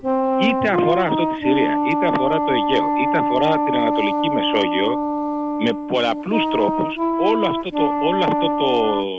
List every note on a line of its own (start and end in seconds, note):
0.00 0.69 C4
0.69 1.04 F4
1.04 1.38 D#4
1.38 6.26 D4
6.27 6.93 D#4
6.93 7.63 E4
7.69 9.04 D4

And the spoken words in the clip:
Είτε αφορά αυτό τη Συρία, είτε αφορά το Αιγαίο, είτε αφορά την Ανατολική Μεσόγειο, με πολλαπλούς τρόπους όλο αυτό το, όλο αυτό το,